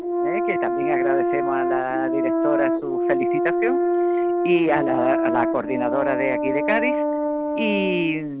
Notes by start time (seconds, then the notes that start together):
0.00 F4
1.89 E4
2.82 F4
4.65 E4
5.58 D4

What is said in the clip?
eh, que también agradecemos a la directora su felicitación y a la, a la coordinadora de aquí de Cádiz, y,